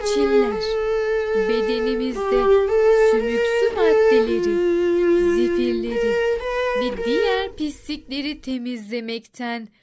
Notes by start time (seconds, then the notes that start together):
0.00 G#4
0.51 A4
2.15 G4
2.68 A4
3.20 A#4
3.76 A4
4.26 F4
5.90 A#4
6.40 B4
6.97 A#4